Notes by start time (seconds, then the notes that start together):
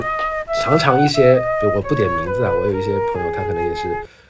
0.00 D#5
0.46 E5
0.87 F#5
1.14 E5
1.34 D#5
1.83 C#5
2.26 B4
2.72 A#4
3.15 G#4